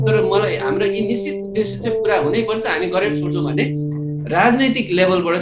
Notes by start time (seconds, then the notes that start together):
0.00 A3
0.58 G3
1.82 A3
3.01 D3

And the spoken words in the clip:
तर मलाई हाम्रो यी निश्चित उद्देश्य चाहिँ पुरा हुनैपर्छ। हामी गरेर सोच्छौँ भने राजनैतिक लेभलबाट